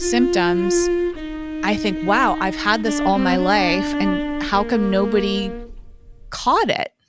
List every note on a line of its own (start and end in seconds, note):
0.00 1.13 F4
1.15 2.85 D#4
2.85 3.13 D4
3.13 3.38 C4
3.38 4.51 D4
4.53 5.67 A#3